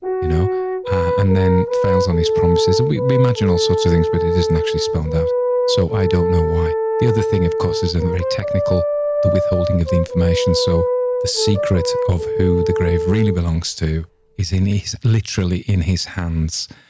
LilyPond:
\new Staff \with { instrumentName = "horn" } { \time 4/4 \tempo 4 = 143 fis'2 b'4 ais'4 | b'4 a'2 b'4 | a'1 | b'2 a'2~ |
a'2. ais'8 c''8 | d''2.~ d''8 c''8 | b'2. a'8 d''8 | b'4 a'2. | }